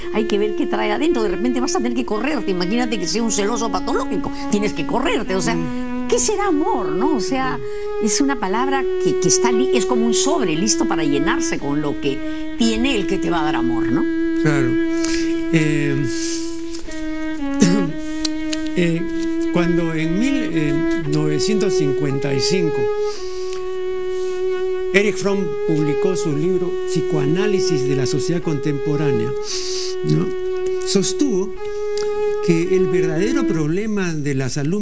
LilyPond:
\new Staff \with { instrumentName = "viola" } { \time 4/4 \tempo 4 = 57 f'2 dis'4 cis'4~ | cis'4 b4 fis'4 gis'4 | fis'2 e'4 dis'4 | e'1 |
dis'8 cis'8 dis'4 e'4 dis'8 e'8 | fis'4 gis'4 fis'2 | gis'4 fis'2 gis'4 | fis'2 gis'4 fis'8 e'8 | }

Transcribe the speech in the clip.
Hay que ver qué trae adentro. De repente vas a tener que correrte. Imagínate que sea un celoso patológico. Tienes que correrte. O sea, mm. ¿qué será amor? ¿No? O sea, mm. Es una palabra que, está, es como un sobre listo para llenarse con lo que tiene el que te va a dar amor, ¿no? Claro. Eh, eh, cuando en 1955 Eric Fromm publicó su libro Psicoanálisis de la sociedad contemporánea. ¿no? Sostuvo que el verdadero problema de la salud